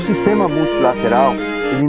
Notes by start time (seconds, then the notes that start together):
0.00 A#2 C#4 F4 A#4
0.48 A#3 F4 A#4 D5
0.70 G#3
0.92 G3 D#4 D#5
1.36 G#3 G#4 F5
1.59 A#3 D4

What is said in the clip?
sistema multilateral ele